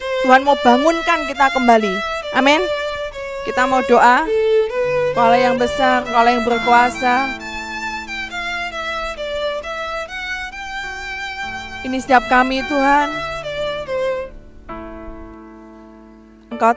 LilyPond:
\new Staff \with { instrumentName = "violin" } { \time 4/4 \tempo 4 = 134 c''4 d''4 e''4 f''4 | e''4 d''2 cis''4~ | cis''4. a'4 b'4 c''8~ | c''8 d''4 e''4 f''4 g''8~ |
g''8 a''4. g''8 f''4 e''8~ | e''8 d''4 e''4 fis''4 g''8~ | g''2. e''4 | g''4 e''4 d''4 c''4 | }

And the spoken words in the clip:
Tuhan mau bangunkan kita kembali. Amin. Kita mau doa. Kalau yang besar, kalau yang berkuasa. Ini setiap kami Tuhan. Engkau